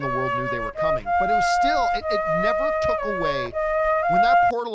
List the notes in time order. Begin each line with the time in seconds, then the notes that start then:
0.00 C#5
0.74 D#5
1.04 F5
2.01 D#5
2.98 C#5
3.52 D#5
4.02 F5